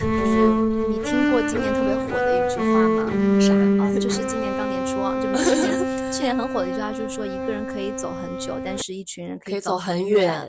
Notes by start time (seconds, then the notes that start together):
0.00 A3
1.03 D4
1.57 C4
2.10 B3
2.57 A3
3.09 G3
4.14 C4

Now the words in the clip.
就是嗯你听过今年特别火的一句话吗？啥？哦，就是今年刚年初啊，就去年去年很火的一句话，就是说一个人可以走很久，但是一群人可可以走很远。